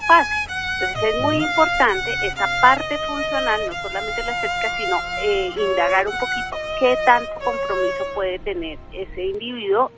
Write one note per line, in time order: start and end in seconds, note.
0.00 0.46 G#5
0.48 0.94 F#5
0.95 1.40 D#5
1.40 1.86 F5
1.88 2.34 F#5
2.36 2.77 F5
2.77 3.69 D#5
3.71 5.56 F5
5.57 6.04 C#5
6.07 6.52 F#5
6.52 7.40 D#5
7.40 8.32 C#5